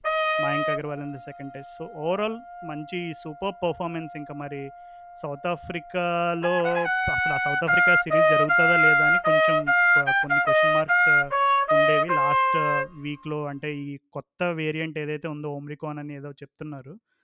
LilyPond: \new Staff \with { instrumentName = "trumpet" } { \time 4/4 \tempo 4 = 149 dis''2 f''2~ | f''1~ | f''1~ | f''1 |
gis''8 fis''16 gis''16 fis''2 f''4 | dis''4 f''2 dis''4 | f''4 g''8 f''8 dis''4 f''4 | cis''4 dis''4 c''2 | }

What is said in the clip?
Mayank Agarwal in the second test. So, overall మంచి సూపర్ పర్ఫార్మెన్స్ ఇంకా మరి సౌత్ ఆఫ్రికాలో అసలు ఆ సౌత్ ఆఫ్రికా సిరీస్ జరుగుతుందా లేదా అని కొంచెం కొన్ని క్వశ్చన్ మార్క్స్ ఉండేవి. లాస్ట్ వీక్‌లో అంటే ఈ కొత్త వేరియంట్ ఏదైతే ఉందో ఓమ్రికాన్ అని ఏదో చెప్తున్నారు.